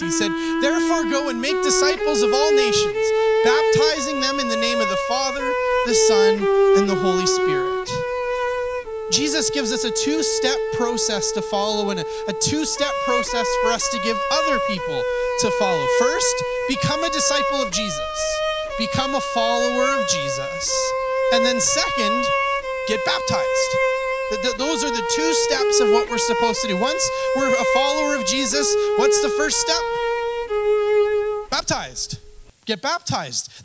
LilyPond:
\new Staff \with { instrumentName = "violin" } { \time 4/4 \tempo 4 = 61 e'4. fis'8 gis'4 a'4 | cis''4. b'8 a'8 g'8 fis'4 | b'4 a'2.~ | a'4 cis''8 b'8 cis''4 b'4~ |
b'4 cis''4 dis''4 cis''4~ | cis''4 c''4 cis''4 c''4~ | c''4 ais'4 gis'8 ais'8 c''4~ | c''4 gis'4 ais'4 gis'4 | }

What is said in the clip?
He said, Therefore, go and make disciples of all nations, baptizing them in the name of the Father, the Son, and the Holy Spirit. Jesus gives us a two step process to follow and a, a two step process for us to give other people to follow. First, become a disciple of Jesus, become a follower of Jesus. And then, second, get baptized. Those are the two steps of what we're supposed to do. Once we're a follower of Jesus, what's the first step? Baptized. Get baptized.